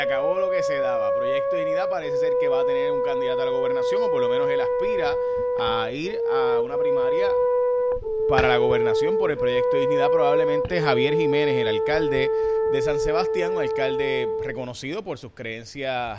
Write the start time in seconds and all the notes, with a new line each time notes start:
0.00 C#5
2.01 B4
6.04 A#4
6.67 B4
8.02 A4
9.35 B4
10.69 A4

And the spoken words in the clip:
acabó lo que se daba. Proyecto de Dignidad parece ser que va a tener un candidato a la gobernación, o por lo menos él aspira a ir a una primaria para la gobernación por el Proyecto de Dignidad. Probablemente Javier Jiménez, el alcalde de San Sebastián, un alcalde reconocido por sus creencias